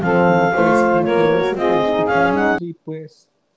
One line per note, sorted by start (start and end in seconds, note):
0.00 0.52 F3
0.00 0.52 C4
0.00 0.53 A4
0.00 1.03 F5
0.53 1.07 A3
0.53 1.31 F4
0.53 1.04 C5
1.03 1.55 A#3
1.03 1.56 A#4
1.03 1.55 C#5
1.32 1.57 F#4
1.55 2.07 C4
1.55 1.83 F4
1.55 2.58 G#4
1.55 2.06 D#5
1.85 2.10 D#4
2.06 2.58 C#4
2.06 2.33 C#4
2.06 2.32 F5
2.33 2.58 D#4
2.33 2.58 F#5